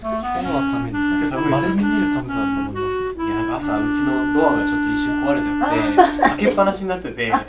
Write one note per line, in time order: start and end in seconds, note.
0.02 0.22 A3
0.22 0.43 B3
0.43 0.87 C#4
0.90 1.33 D4
1.33 1.78 E4
1.79 2.24 D4
2.25 2.70 C#4
2.72 3.14 F#4
3.14 3.58 E4
3.58 6.71 D4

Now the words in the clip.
今日は寒いですね。寒いです稀に見る寒さだと思います。ねいやなんか朝うちのドアがちょっと一瞬壊れちゃって開けっぱなしになってて